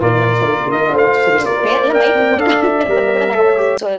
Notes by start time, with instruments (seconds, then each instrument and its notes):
0.00 tuba A#2, trombone F4, horn A#4, trumpet D5
0.45 tuba A#3
0.71 trumpet D#5
0.92 tuba A3, horn C5, trumpet F5
1.43 tuba A#3, horn A#4, trumpet D5
1.67 horn C5
1.90 trombone A#4, horn D5, trumpet G5
2.14 tuba C4
2.36 tuba D4, trombone A4, trumpet F5
2.62 trumpet E5
2.87 tuba G3, trombone A#4
3.33 tuba A3, trombone A4, horn C#5
3.57 trombone G4